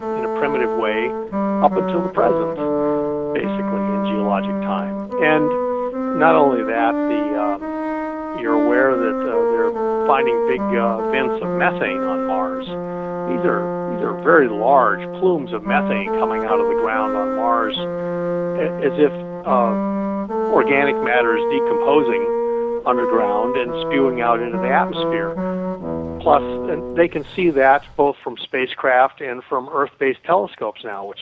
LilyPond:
\new Staff \with { instrumentName = "bassoon" } { \time 4/4 \tempo 4 = 71 a4. g8 fis8 e8 d4 | g2 b4 c'4 | d'4 dis'4 d'8 c'8 ais8 a8 | ais8 g8 a8 f8 c'4 f4~ |
f2~ f8 g8 a8 ais8 | c'4 f2 g4 | a4 ais2 b4 | e4 fis8 e8 fis8 e,8 b,4 | }